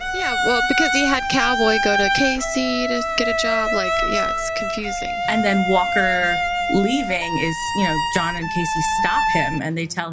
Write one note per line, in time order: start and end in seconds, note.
0.00 1.17 F#5
1.17 2.37 G5
2.40 4.80 E5
4.83 7.19 F5
7.19 8.39 A#5
8.41 9.59 A5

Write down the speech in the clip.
Yeah, well, because he had Cowboy go to Kayce to get a job. Like, yeah, it's confusing. And then Walker leaving is, you know, John and Kayce stop him and they tell